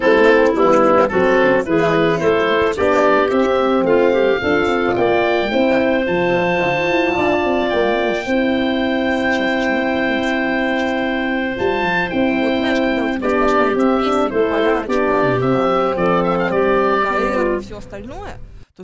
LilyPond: <<
  \new Staff \with { instrumentName = "oboe" } { \time 4/4 \tempo 4 = 109 a'4 e'4 a'4 b'4 | c''4 d''4 e''4 f''4~ | f''4 g''2 a''4~ | a''2 g''2~ |
g''1~ | g''4 a''4 g''2 | d''4 e''4 c''4 d''4 | e''4 d''8 e''16 f''16 d''2 | }
  \new Staff \with { instrumentName = "clarinet" } { \time 4/4 e'2 fis'4 gis'4 | a'4 g'2 f'8 g'8 | a'4 d''4 c''2~ | c''4 d''2 c''4~ |
c''1~ | c''1 | g'2 a'4 g'4~ | g'4 a'4 g'4. f'8 | }
  \new Staff \with { instrumentName = "horn" } { \time 4/4 c'4 b4 c'4 e'4~ | e'4 d'4 c'2 | f'2 e'4 f'4~ | f'2. e'4~ |
e'1~ | e'4 f'4 e'2 | d'4 c'8 d'8 e'4 d'4 | c'2. b4 | }
  \new Staff \with { instrumentName = "tuba" } { \time 4/4 a4 g4 fis4 e4 | a4 b4 c'4 a4 | d'8 c'8 ais4 c'4 f4 | f'8 e'8 d'8 c'8 ais4 c'4~ |
c'1~ | c'4 g8 f8 c'2 | b4 c'4 a4 b4 | c'4 f4 g2 | }
>>